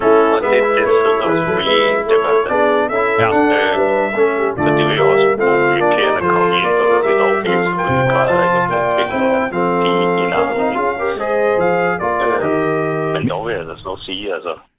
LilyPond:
<<
  \new Staff \with { instrumentName = "trumpet" } { \time 4/4 \tempo 4 = 145 a'4 e''4 cis''4 b'4 | e''4 cis''4 d''4 e''4 | fis''4 e''2 d''4 | e''4 f''4 d''4 c''4 |
d''4 e''4 f''8. g''4~ g''16 | a''4 g''2 f''4~ | f''2. dis''4 | f''4 d''4 dis''2 | }
  \new Staff \with { instrumentName = "horn" } { \time 4/4 e'4 b'4. a'8 gis'8 a'8 | b'4 a'4 gis'4 a'4~ | a'4 b'4 a'8 g'8 f'4 | g'4 f'4. g'8 a'4 |
ais'2 a'8. ais'16 c''4~ | c''4 d''4 c''4 a'4~ | a'4 ais'4 gis'8 ais'8 c''4~ | c''4 ais'2. | }
  \new Staff \with { instrumentName = "trombone" } { \time 4/4 cis'4 b8 e'2~ e'8~ | e'2 d'4 e'4 | d'2 cis'4 a4 | ais4 c'4 d'8 dis'8 f'4~ |
f'4 g'4 c'8 f'4 e'8 | f'2 e'4 c'4~ | c'4 cis'8 dis'8 f'8 g'8 gis'4~ | gis'4 f'4 g'2 | }
  \new Staff \with { instrumentName = "tuba" } { \time 4/4 a4 gis4 a4 e8 fis8 | gis4 a4 b4 cis'4 | d'4 g4 a4 d4 | g4 a4 ais4 f4 |
ais4 g4 f4 c4 | f4 ais4 c'4 f4~ | f4 ais8 c'8 cis'4 gis4 | f4 ais4 dis2 | }
>>